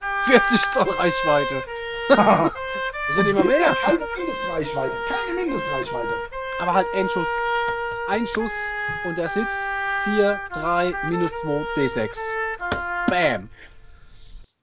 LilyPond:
\new Staff \with { instrumentName = "oboe" } { \time 4/4 \tempo 4 = 143 g'2 c''2 | ais'2 c''4 d''4 | c''4. ais'8 c''4 ais'4~ | ais'4 c''4 ais'4 c''4 |
ais'1 | gis'2 g'2~ | g'4 f'4 g'8 a'8 ais'4~ | ais'4 a'4 f'2 | }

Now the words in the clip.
40 Zoll Reichweite. Wir sind immer mehr. Keine Mindestreichweite, keine Mindestreichweite. Aber halt ein Schuss. Ein Schuss und er sitzt 4, 3, minus 2, D6. Bam.